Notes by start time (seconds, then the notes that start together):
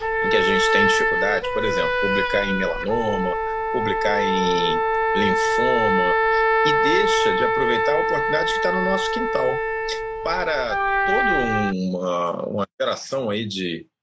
0.00 A4
1.42 B4
2.88 A4
10.69 G4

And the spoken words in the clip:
em que a gente tem dificuldade, por exemplo, publicar em melanoma, publicar em linfoma, e deixa de aproveitar a oportunidade que está no nosso quintal. Para toda uma, uma geração aí de